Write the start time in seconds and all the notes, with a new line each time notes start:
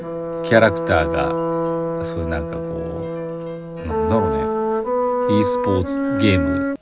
0.00 E3
3.88 A3
4.83 B3
5.81 C#4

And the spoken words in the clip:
キャラクターがそういうなんかこうなんだろうね。E スポーツゲーム